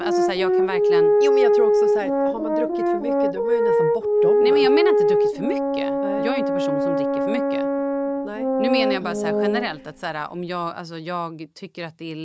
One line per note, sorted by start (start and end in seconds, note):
0.00 0.33 F4
0.35 0.68 F#4
0.68 2.01 G#4
2.01 2.34 C#4
2.37 2.68 D#4
2.68 3.00 F4
3.00 3.33 C#4
3.35 4.00 A#4
4.00 5.33 G#4
5.33 8.33 C#4
8.33 9.00 C4
9.01 9.68 G#3